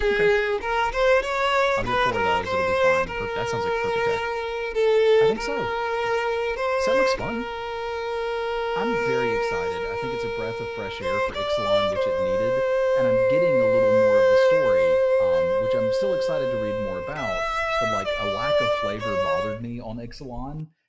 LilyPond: \new Staff \with { instrumentName = "violin" } { \time 4/4 \tempo 4 = 98 gis'4 ais'8 c''8 cis''4 b'8 ais'8 | c''4 ais'2~ ais'8. a'16~ | a'8. ais'2 c''4 ais'16~ | ais'1~ |
ais'2 c''8 d''4 c''8~ | c''1~ | c''1 | e''4. d''4. cis''4 | }